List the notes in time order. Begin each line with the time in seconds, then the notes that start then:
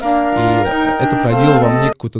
0.00 A#3 D4 A#4 F5
0.33 F4
0.64 D#4 G5
0.97 D4
1.27 A3 C4 C5 F5
1.60 A4 D#5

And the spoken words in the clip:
И э, это породило во мне какую-то